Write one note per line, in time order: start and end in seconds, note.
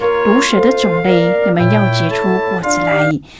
0.00 0.52 A#3
0.00 1.03 F4
0.00 0.51 A#4
0.00 0.51 C#5
0.51 1.05 A3
0.51 1.05 C5
0.51 1.56 F5
1.03 1.57 A#3
1.03 1.55 A#4
1.03 1.58 D5
1.56 2.08 A#2
1.56 2.60 E4
1.56 2.63 C#5
1.56 2.09 G5
2.08 2.61 A3
2.08 2.62 A5
2.62 3.11 D4
2.62 2.88 F4
2.62 3.11 D5
2.62 3.11 F5
2.89 3.11 G4